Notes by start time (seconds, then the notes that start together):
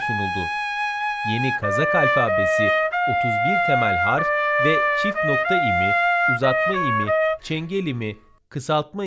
0.00 G#5
1.62 D5
2.26 D#5
2.91 F5
4.17 D5
5.14 D#5
5.44 F5
6.42 D#5
6.73 C#5
7.06 D#5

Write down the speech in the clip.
sunuldu. Yeni Kazak alfabesi 31 temel harf ve çift nokta imi, uzatma imi, çengel imi, kısaltma